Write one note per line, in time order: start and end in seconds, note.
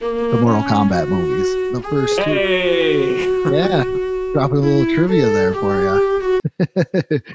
0.01 0.46 A#3
0.46 0.90 C#4
0.90 1.80 F#4
1.83 2.27 G#4
2.27 4.62 F#4
4.62 5.07 E4
5.08 5.53 A4
5.53 6.20 G4
6.20 6.40 F#4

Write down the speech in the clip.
the Mortal Kombat movies. The first two. Hey, Yeah, dropping a little trivia there for you.